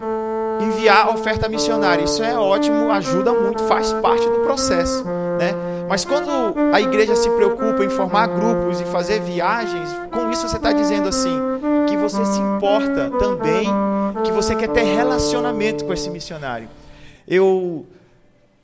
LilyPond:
\new Staff \with { instrumentName = "bassoon" } { \time 4/4 \tempo 4 = 119 a2. d4~ | d4 d'4 c'8 ais8 a4 | ais4 c'4 f2 | f'8 e'8 d'8 c'8 ais4 c'4 |
f2. f'4 | e'4 d'4 c'4 d'4 | g4 cis'4 b8 a8 g4 | a4 d2. | }